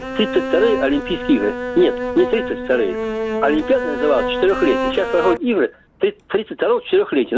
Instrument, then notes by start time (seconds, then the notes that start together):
cello
0.00 C4
0.93 B3
2.70 A3
3.59 B3
4.49 C4
4.94 A#3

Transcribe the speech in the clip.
32-е Олимпийские игры. Нет, не 32-е. Олимпиады называют четырехлетие. Сейчас проходят игры 32-го четырехлетия.